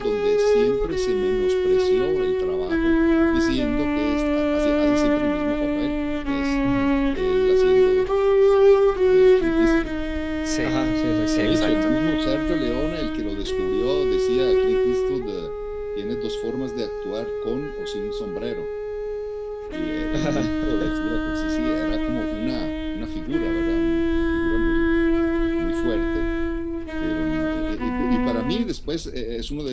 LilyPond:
\new Staff \with { instrumentName = "viola" } { \time 4/4 \tempo 4 = 67 gis'4 fis'2 e'4 | d'2. cis'4 | fis'4 g'4 fis'8 e'8 dis'4~ | dis'2. fis'4~ |
fis'4 gis'2.~ | gis'2 dis'2~ | dis'2 e'2~ | e'2 dis'4 b4 | }